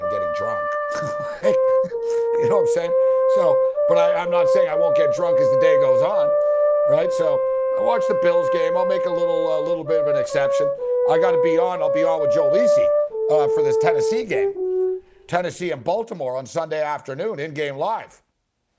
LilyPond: \new Staff \with { instrumentName = "horn" } { \time 4/4 \tempo 4 = 128 d''2. c''4 | ais'2 c''2 | d''4 c''4 d''4 c''4~ | c''4 d''2 c''4~ |
c''1~ | c''4 d''4 cis''4 b'4~ | b'4 cis''4 d''2 | a'2~ a'8 g'8 fis'4 | }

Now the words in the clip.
and getting drunk. like, you know what I'm saying? So, but I, I'm not saying I won't get drunk as the day goes on, right? So I watch the Bills game. I'll make a little a little bit of an exception. I got to be on. I'll be on with Joe Lisi uh, for this Tennessee game, Tennessee and Baltimore on Sunday afternoon, in game live.